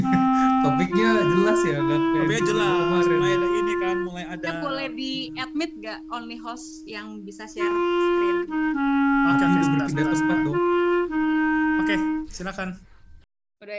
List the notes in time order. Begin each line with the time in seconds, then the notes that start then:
0.00 C4
0.88 F4
1.75 E4
2.36 F4
4.09 D#4
7.57 F4
8.48 D#4
8.73 C#4
9.92 D#4
10.50 F4
11.07 D#4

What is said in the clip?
Topiknya jelas ya, nggak kayak Topiknya jelas. kemarin. Mulai ya. ada ini kan, mulai ada. Kita boleh di admit nggak only host yang bisa share screen? Oke, Tapi oke, udah sebentar, berpindah sebentar, tempat sebentar. dong. Oke, silakan. Udah